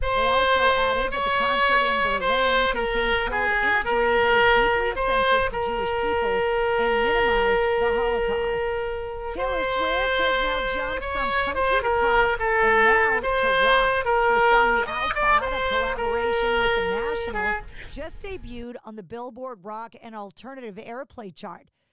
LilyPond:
\new Staff \with { instrumentName = "oboe" } { \time 4/4 \tempo 4 = 109 c''2 cis''2 | c''4 ais'4 gis'4 ais'4~ | ais'4 c''4 ais'2~ | ais'1~ |
ais'4 c''2. | cis''4 c''8 ais'4 a'4. | c''4. ais'4. dis''8 d''8 | c''4 ais'2~ ais'8 gis'8 | }